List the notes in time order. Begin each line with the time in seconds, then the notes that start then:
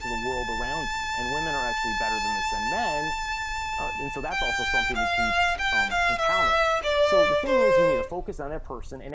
0.00 A5
4.30 G5
4.95 F5
5.58 G5
5.90 F5
6.18 E5
6.83 D5
7.46 C5